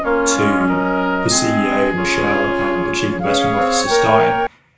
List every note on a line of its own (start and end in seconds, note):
0.00 0.36 A#3
0.00 1.27 C#4
0.00 0.67 F4
0.00 0.67 C#5
0.36 0.68 G#3
0.67 1.31 F#3
0.67 1.29 A#4
0.67 1.94 D#5
1.27 1.95 G#3
1.27 1.91 C4
1.27 3.21 G#4
1.94 3.23 C#3
1.94 3.20 F4
1.94 3.19 C#5
3.19 3.55 C#4
3.19 3.84 G#4
3.19 4.47 C#5
3.19 3.83 F5
3.55 3.87 C4
3.85 4.47 A#3
3.85 4.47 A#4
3.85 4.47 G5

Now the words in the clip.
to the CEO, Michelle, and the Chief Investment Officer, Stein.